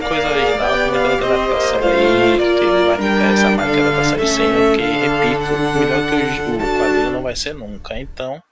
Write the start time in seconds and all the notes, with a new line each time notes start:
0.00 A#3 A#4 D5 F5
0.28 G#4
0.59 B3 G4 G5
0.94 F5
1.20 C4 C5 D#5
1.50 A#3
1.79 A3 F4 F5
2.38 A#3 A#4 D5
2.97 G3 D4 G5
3.57 D3 A4 F5
4.18 A3 C#4 E5
4.78 D3 D4 F5
5.40 F#5
6.58 D4 F#4 A5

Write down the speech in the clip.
coisa original, tem muita outra adaptação aí que vai me interessar mais que a adaptação de Sandman, porque, repito, melhor que o, o quadrinho não vai ser nunca. Então,